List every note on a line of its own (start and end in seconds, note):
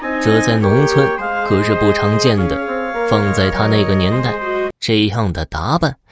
0.00 0.60 C4
0.00 0.59 D#4
0.00 0.59 D#5
0.00 0.60 G#5
0.60 1.18 A#3
0.60 1.18 G4
0.60 1.17 C#5
0.60 1.20 G5
1.17 2.35 G#3
1.17 2.94 G#4
1.17 2.35 C5
1.17 1.47 F5
1.47 2.35 D#5
2.35 2.65 C#4
2.35 4.11 C#5
2.35 3.54 F5
2.66 2.93 C4
2.93 3.22 A#3
2.93 4.12 A#4
3.23 3.53 G#3
3.53 4.11 F#3
3.53 4.70 D#5
4.11 4.70 G#3
4.11 4.42 G#4
4.11 4.70 C5
4.42 4.70 F#4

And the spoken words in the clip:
这在农村可是不常见的，放在他那个年代。这样的打扮